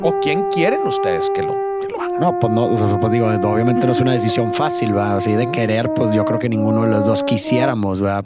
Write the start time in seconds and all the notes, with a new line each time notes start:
0.00 G4
1.95 F4
5.79 D#4
6.45 C#4
7.42 D#4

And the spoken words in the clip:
¿O quién quieren ustedes que lo, que lo? No, pues no, pues digo, obviamente no es una decisión fácil, ¿verdad? Así de querer, pues yo creo que ninguno de los dos quisiéramos, ¿verdad?